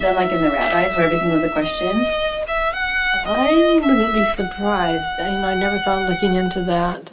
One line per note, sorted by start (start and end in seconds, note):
0.00 1.61 E5
1.61 2.43 D#5
2.47 2.73 E5
2.73 3.25 F#5
3.25 3.79 D#5
3.82 4.36 E5
4.37 6.94 F#5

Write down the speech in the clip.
done like in the rabbis, where everything was a question? I wouldn't be surprised. I, you know, I never thought of looking into that.